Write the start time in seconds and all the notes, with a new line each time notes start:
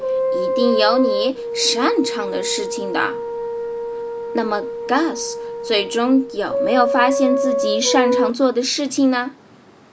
0.00 C5
1.34 A#4
6.47 C#5
7.84 B4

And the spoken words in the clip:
一定有你擅长的事情的。” 那么 Gus 最终有没有发现自己擅长做的事情呢？